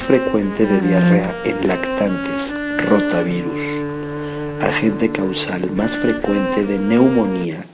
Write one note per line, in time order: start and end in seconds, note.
0.00 0.39 C4
0.42 0.63 G#3
0.63 0.82 G3
0.82 1.23 F3
1.24 1.66 A#3
1.66 2.07 C4
2.07 2.48 C#4
2.48 3.28 D4
3.28 5.76 D3
5.79 6.20 D4
6.25 6.63 C4
6.63 7.45 A#3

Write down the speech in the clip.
frecuente de diarrea en lactantes, rotavirus. Agente causal más frecuente de neumonía